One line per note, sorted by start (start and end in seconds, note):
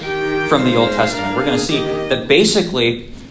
0.00 0.56 D#3
0.00 1.12 D#4
0.00 0.56 G4
0.00 0.55 G5
0.55 1.12 G#3
0.55 1.11 C5
0.55 1.67 F5
1.11 1.68 A#3
1.11 1.67 D4
1.11 1.39 A#4
1.41 1.69 G#4
1.67 2.24 D#3
1.67 2.23 A#3
1.67 2.25 G4
1.67 2.25 D#5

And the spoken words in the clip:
from the Old Testament. We're going to see that basically